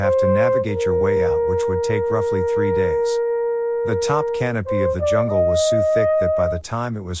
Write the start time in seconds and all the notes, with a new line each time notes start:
0.00 C5
0.67 A#4
4.65 C5
4.99 D5
5.28 D#5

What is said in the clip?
have to navigate your way out which would take roughly three days. The top canopy of the jungle was so thick that by the time it was